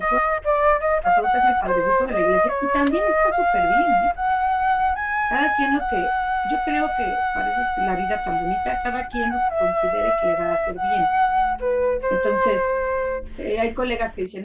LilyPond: \new Staff \with { instrumentName = "flute" } { \time 4/4 \tempo 4 = 145 dis''4 d''4 dis''8 f''8 fis''4 | c''4 dis''4 cis''4 dis''4 | f''2 fis''2 | gis''2 fis''2~ |
fis''1~ | fis''2 gis''8 fis''8 e''4~ | e''2 fis''2 | b'4 c''2. | }